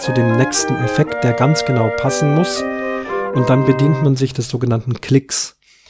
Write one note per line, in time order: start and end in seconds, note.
0.00 0.29 C4
0.00 0.30 D#4
0.00 0.50 C5
0.00 0.52 G#5
0.29 0.55 D4
0.29 0.53 F4
0.53 1.05 D#4
0.53 0.79 G4
0.53 0.80 A#4
0.53 1.03 G5
0.79 1.04 G#4
0.79 1.06 C5
1.05 2.06 A#3
1.05 2.05 A#4
1.05 2.80 D5
1.05 2.08 F5
2.05 2.56 B3
2.05 3.06 G4
2.05 2.55 G5
2.55 3.07 C4
2.55 3.03 D#5
2.80 3.05 C5
3.03 3.57 G3
3.03 3.33 F4
3.03 3.57 B4
3.03 3.29 D5
3.33 4.12 D#4
3.33 4.09 C5
3.57 4.08 C3
3.57 4.07 G4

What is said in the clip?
zu dem nächsten Effekt, der ganz genau passen muss. Und dann bedient man sich des sogenannten Klicks.